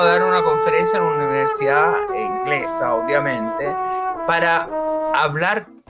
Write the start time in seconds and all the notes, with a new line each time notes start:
0.00 A4
1.58 G#4
2.08 F#4
2.60 E4
3.64 F#4
4.15 E4
4.67 D#4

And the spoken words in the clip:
a dar una conferencia en una universidad inglesa, obviamente, para hablar